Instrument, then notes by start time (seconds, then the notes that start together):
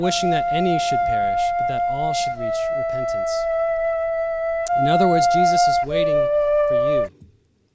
flute
0.00 F5
2.35 E5
4.67 F5
5.89 D5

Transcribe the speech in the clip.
wishing that any should perish, but that all should reach repentance. In other words, Jesus is waiting for you.